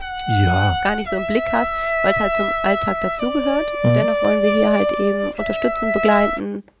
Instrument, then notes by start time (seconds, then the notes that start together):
violin
0.00 F#5
1.05 E5
3.19 D5
5.38 E5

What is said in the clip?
Ja. Gar nicht so im Blick hast, weil es halt zum Alltag dazugehört. Mhm. Dennoch wollen wir hier halt eben unterstützen, begleiten,